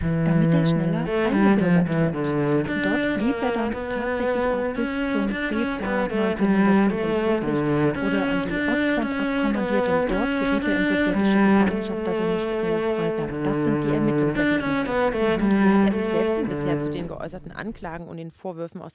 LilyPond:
\new Staff \with { instrumentName = "cello" } { \time 4/4 \tempo 4 = 113 e2 a8 g8 f8 e8 | d4 d'4 ais4 b4~ | b4 cis'4 d'8 cis'8 b8 a8 | g4 a4 d4 cis'4 |
d'4 cis'4 b4 cis'4 | d'4 g4 a2~ | a4 d2 d'8 cis'8 | b8 a8 g4 a4 d4 | }